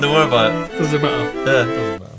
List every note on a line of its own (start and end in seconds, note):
0.00 0.33 G#3
0.00 0.33 E4
0.00 0.67 B4
0.00 0.69 E5
0.33 0.67 E3
0.33 0.66 D4
0.67 1.00 A3
0.67 0.99 C4
0.67 1.32 A4
0.67 1.35 F#5
0.99 1.35 B3
0.99 1.31 D4
1.31 1.98 C4
1.31 1.97 E4
1.31 1.65 G4
1.31 1.98 E5
1.66 1.98 A4